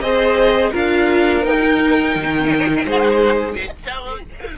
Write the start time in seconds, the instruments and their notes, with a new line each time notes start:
0.00 cello C4, viola G#4, violin C5 D#5
0.71 cello D4, viola F4, violin A#4 F5
1.43 viola D#4, cello D#4, violin G5
2.15 cello D#3
2.84 cello G#3, violin G#4 C5